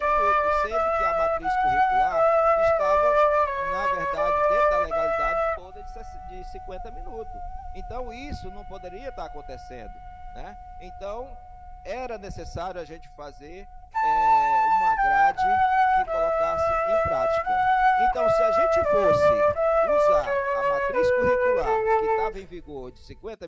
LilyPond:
\new Staff \with { instrumentName = "flute" } { \time 4/4 \tempo 4 = 86 d''4 e''4 fis''4 e''4 | d''4 cis''4 d''4 e''4 | fis''1~ | fis''1~ |
fis''1 | a''4. g''8 fis''4 e''4~ | e''4 fis''4 e''4 d''4 | e''8 d''8 cis''4 b'4 a'4 | }